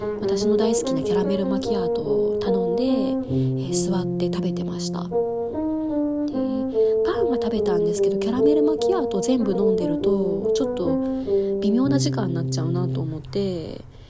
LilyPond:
\new Staff \with { instrumentName = "tuba" } { \time 4/4 \tempo 4 = 147 gis8 g8 gis8 ais8 c'8 gis8 cis'8 c'8 | ais4 gis4 ais4 c'4 | c4 f2.~ | f8 ais4 dis'4 d'4 c'8~ |
c'8 a4 ais4 gis4 g8~ | g8 a4 ais4. c'16 ais16 a8 | d'8 g4 a8 b8 c'4 g8~ | g4 c2. | }